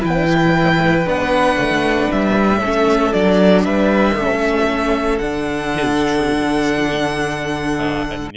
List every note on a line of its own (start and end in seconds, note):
0.00 1.06 E3
0.00 1.03 E4
0.00 2.59 B4
0.00 1.08 G5
1.05 1.56 B3
1.05 2.60 D4
1.05 2.11 F#5
1.56 2.08 A3
2.11 2.60 G3
2.11 3.13 E5
2.59 3.12 A3
2.59 3.13 C#4
2.59 3.63 A4
3.13 3.66 F#3
3.13 4.16 D4
3.13 3.64 D5
3.64 4.15 G3
3.64 4.16 B4
3.64 5.18 E5
4.15 5.19 A3
4.15 5.20 C#4
4.15 8.31 A4
5.18 8.30 D3
5.18 8.31 D4
5.18 8.28 F#5